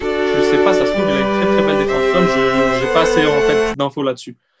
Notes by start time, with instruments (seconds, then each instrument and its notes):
0.00 cello D4, viola F#4, violin A4 D5
0.92 cello G3, viola G4, violin B4
1.87 cello C4, violin C5 E5
2.80 cello B3, viola A4, violin F#5
3.28 cello A3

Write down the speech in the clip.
je ne sais pas, ça se trouve, il a une très très belle défense sol. Je n'ai pas assez en fait d'infos là-dessus.